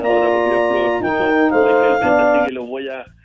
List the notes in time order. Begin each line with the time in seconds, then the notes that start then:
0.00 A#3 F4 D5 A#5
1.00 D#4 A#4 G5
1.50 A3 C5 F5
1.98 B3 D4 D5